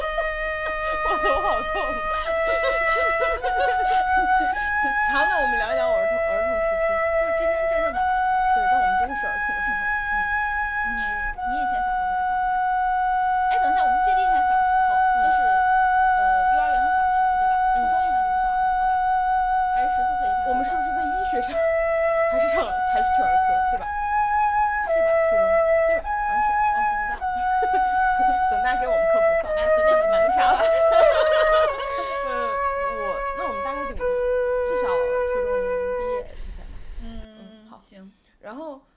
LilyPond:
\new Staff \with { instrumentName = "flute" } { \time 4/4 \tempo 4 = 53 dis''2 e''4 fis''4 | gis''4 e''2 fis''4 | gis''2 fis''2~ | fis''1~ |
fis''2. e''4 | fis''4 gis''4 e''4 gis''4 | fis''4. e''8 dis''8 e''16 fis''16 e''8 dis''8 | cis''2 b'2 | }